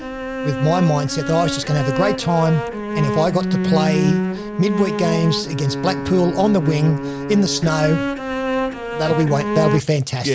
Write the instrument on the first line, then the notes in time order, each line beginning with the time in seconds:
cello
0.00 C4
1.08 C#4
1.65 C4
2.18 A#3
2.72 G#3
3.30 F#3
4.35 G#3
5.43 C#3
7.65 C#4
8.17 C4
8.73 A#3
9.28 G#3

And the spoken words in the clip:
with my mindset that I was just going to have a great time. And if I got to play midweek games against Blackpool on the wing in the snow, that'll be that'll be fantastic,